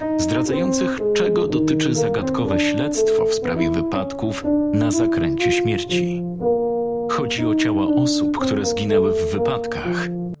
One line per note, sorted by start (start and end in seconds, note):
0.00 0.49 D#4
0.50 0.98 C4
0.98 1.47 G#3
1.49 1.95 D#3
1.95 2.20 A#3
2.21 2.45 C4
2.46 2.95 D4
2.95 3.42 A3
3.42 3.54 B3
3.55 3.92 E4
3.92 4.42 C#4
4.44 4.92 D4
4.92 5.39 E4
5.39 5.88 F4
5.89 6.38 F3
6.40 7.37 A#3
7.37 7.86 D#4
7.86 8.35 D4
8.39 8.63 C4
8.63 8.87 A#3
8.88 9.36 A3
9.36 9.84 A#3
9.84 10.33 F3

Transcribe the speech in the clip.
zdradzających, czego dotyczy zagadkowe śledztwo w sprawie wypadków na zakręcie śmierci. Chodzi o ciała osób, które zginęły w wypadkach.